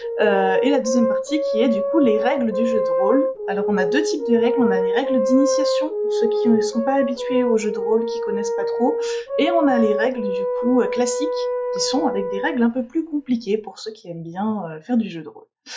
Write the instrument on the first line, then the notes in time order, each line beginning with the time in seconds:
horn
0.00 A#4
0.82 C5
1.26 C#5
2.50 C5
3.35 G#4
4.18 A#4
5.03 C5
5.87 G#4
6.71 C#5
7.16 B4
7.59 A#4
9.26 C#5
10.12 B4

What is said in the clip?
Euh, et la deuxième partie qui est du coup les règles du jeu de rôle. Alors on a deux types de règles. On a les règles d'initiation pour ceux qui ne sont pas habitués au jeu de rôle, qui connaissent pas trop, et on a les règles du coup euh, classiques qui sont avec des règles un peu plus compliquées pour ceux qui aiment bien euh, faire du jeu de rôle.